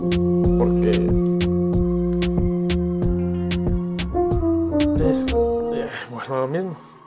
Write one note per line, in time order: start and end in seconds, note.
0.00 4.12 F3
4.14 4.40 F4
4.40 4.69 E4
4.71 5.00 D4
5.02 5.31 C4
5.31 5.88 A#3